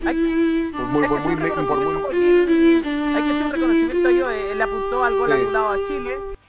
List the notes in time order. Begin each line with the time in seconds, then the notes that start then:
0.02 E4
0.73 D4
1.40 G4
2.12 F4
2.47 E4
2.83 D4
3.55 E4
3.91 F4
4.24 G4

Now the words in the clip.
Hay, que hacer un reconocimiento a Joe, le apuntó al gol anulado a Chile,